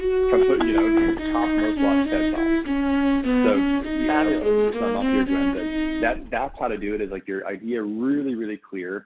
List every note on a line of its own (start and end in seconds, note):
0.00 0.58 F#4
0.58 1.17 E4
1.18 1.76 D#4
1.76 2.05 C#4
2.05 2.34 D#4
2.35 2.65 E4
2.66 3.24 C#4
3.24 3.53 B3
3.53 3.82 C#4
3.84 4.41 D#4
4.41 4.71 G#3
4.73 5.00 A#3
5.00 5.26 C4
5.26 5.56 C#4
5.56 6.15 D#4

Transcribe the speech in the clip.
from you know top most watched TED talks. So fabulous. Know, sum up here, Gwen, but that that's how to do it. Is like your idea really really clear.